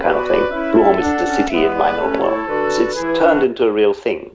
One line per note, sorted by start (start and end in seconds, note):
0.00 0.48 B3
0.00 0.51 F#4
0.00 0.74 B4
0.00 0.50 D5
0.48 0.98 C#4
0.48 1.00 E4
0.48 0.99 E5
0.75 1.49 A4
0.99 1.24 D4
0.99 1.49 D4
0.99 1.47 F#5
1.25 1.49 C#4
1.47 1.95 G#3
1.47 1.99 B3
1.47 2.21 B4
1.47 1.72 E5
1.74 1.98 D5
1.95 2.45 A3
1.95 2.22 C#4
1.95 2.47 C#5
2.21 2.47 E4
2.21 2.95 A4
2.46 2.95 D3
2.46 2.96 F#4
2.46 3.44 B4
2.95 3.44 E3
2.95 3.19 E4
2.95 3.19 G#4
3.19 3.43 D4
3.19 3.44 F#4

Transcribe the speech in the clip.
kind of thing. Blueholme is the city in my own world. It's, it's turned into a real thing.